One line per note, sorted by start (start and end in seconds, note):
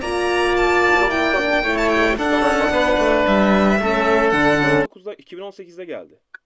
0.00 1.62 A#3
0.00 1.08 F4
0.00 1.62 D5
0.00 0.55 A#5
0.56 1.10 A5
1.08 1.35 E4
1.08 1.77 G5
1.37 1.62 D4
1.62 2.16 A3
1.62 2.16 E4
1.62 2.16 C#5
1.77 1.88 A5
1.88 2.15 G5
2.17 2.42 D4
2.17 3.80 D4
2.17 2.71 A4
2.17 3.26 F#5
2.42 2.69 C#4
2.70 2.97 B3
2.70 3.80 B4
2.97 3.24 A3
3.26 3.79 G3
3.26 4.29 E5
3.79 4.32 A3
3.79 4.32 C#4
3.79 4.86 A4
4.29 4.86 D3
4.29 4.59 D4
4.29 4.83 F#5
4.59 4.86 C#4